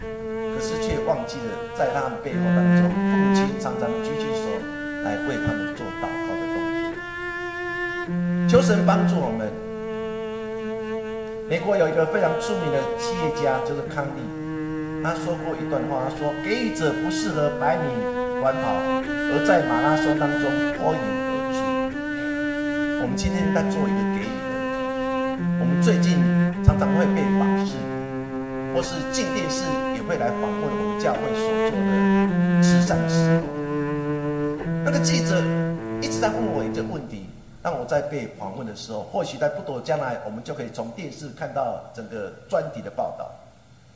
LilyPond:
\new Staff \with { instrumentName = "cello" } { \time 4/4 \tempo 4 = 52 a4 ais4 f8 g8 a4 | d'4 e'4 f'4 f4 | a2 ais2 | dis2 dis'4 b4 |
c'8 d'8 dis'8 d'8 c'4 d'4 | g4 c'4 f4 g4 | c4 c'4 gis4 a8 g8 | f8 e8 d4 e4 a,4 | }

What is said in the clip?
可是却忘记了，在他们背后当中，父母亲常常举起手来为他们做祷告的动作。求神帮助我们。美国有一个非常出名的企业家，就是康利，他说过一段话，他说：“给予者不适合百米短跑，而在马拉松当中脱颖而出。”我们今天在做一个给予的人。我们最近常常会被访视。或是进电视也会来访问我们教会所做的慈善的施工。那个记者一直在问我一个问题，当我在被访问的时候，或许在不久将来，我们就可以从电视看到整个专题的报道。